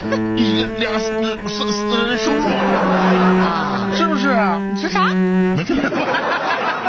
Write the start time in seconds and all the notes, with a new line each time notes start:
0.02 A2
0.67 A3
1.41 G#3
2.07 A3
2.44 G3
2.80 F#3
3.48 G3
4.90 F#3